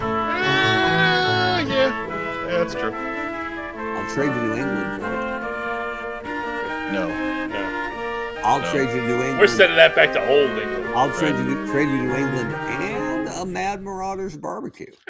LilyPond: <<
  \new Staff \with { instrumentName = "trumpet" } { \time 4/4 \tempo 4 = 144 a'8. b'16 cis''4 b'4 a'4 | cis''4 e''4 cis''8 d''8 e''4~ | e''8 d''8 c''4 d''4 ais'4 | c''4 d''2 ais''4 |
g''4 gis''4 ais''2 | g''4 f''2 g''4 | dis''2 d''4 dis''8 cis''8 | c''4 ais'2 gis'4 | }
  \new Staff \with { instrumentName = "oboe" } { \time 4/4 e'4 a'4 gis'4 e'4 | a'4 b'4 c''16 b'8. a'4 | gis'4 a'2 g'4 | f'2. ais'4~ |
ais'4 c''4 ais'4 d''4 | dis''4 d''2. | c''2 ais'2 | gis'2 g'4 gis'4 | }
  \new Staff \with { instrumentName = "cello" } { \time 4/4 cis'8 d'8 e'4. b8 cis'4 | e'1~ | e'2 d'2 | c'4 ais2 f'8 d'8 |
dis'2 f'4 ais'4~ | ais'2. g'4~ | g'4 fis'4 f'4 dis'4~ | dis'4 f'4 dis'8 cis'8 c'4 | }
  \new Staff \with { instrumentName = "double bass" } { \time 4/4 a4 cis8 a,8 e4 a,4 | a4 gis4 a8 b8 c'8 d'8 | e'4 a4 fis4 g4 | a4 ais2 d'8 ais8 |
dis'8 d'8 c'4 d'4 ais4 | dis'4 ais2 b4 | c'8 ais8 a4 ais8 gis8 g4 | gis4 cis4 dis4 gis4 | }
>>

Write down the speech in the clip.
Uh, yeah, that's true. I'll trade you New England for it. No, No, I'll No. trade you New England. we're England. sending that back to old England. I'll trade you trade you New England and a Mad Marauders barbecue.